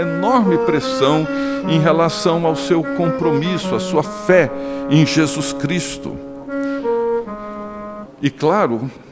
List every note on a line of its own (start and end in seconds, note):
0.00 0.38 C#4
0.43 0.80 A#3
0.80 1.20 C4
1.22 1.62 C#4
1.62 2.02 F#3
2.02 2.40 G#3
2.40 2.80 C#3
2.81 3.01 C#4
3.01 3.20 C4
3.20 3.40 A#3
3.43 3.61 G#3
3.61 4.01 F#3
4.01 4.42 G#3
4.44 6.45 C#3
6.46 6.81 C#4
6.81 7.22 A#3
7.26 8.06 G#3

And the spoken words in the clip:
enorme pressão em relação ao seu compromisso, à sua fé em Jesus Cristo. E, claro,